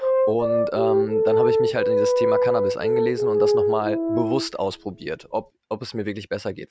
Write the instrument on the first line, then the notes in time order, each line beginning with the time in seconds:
horn
0.00 C5
0.38 D5
0.73 G4
1.07 A4
1.74 B4
2.80 A4
3.14 G#4
3.81 E4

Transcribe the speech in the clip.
Und ähm, dann habe ich mich halt in dieses Thema Cannabis eingelesen und das nochmal bewusst ausprobiert, ob, ob es mir wirklich besser geht.